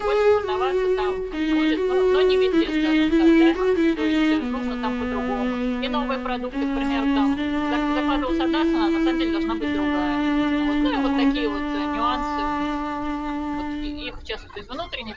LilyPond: \new Staff \with { instrumentName = "viola" } { \time 4/4 \tempo 4 = 136 gis'4 fis'2 dis'4 | fis'4.~ fis'16 e'16 dis'4 e'4 | fis'8 e'8 dis'4 b2~ | b2~ b8. cis'4~ cis'16~ |
cis'8. d'2 e'4~ e'16~ | e'4.~ e'16 d'2~ d'16~ | d'8. cis'4 d'2~ d'16~ | d'1 | }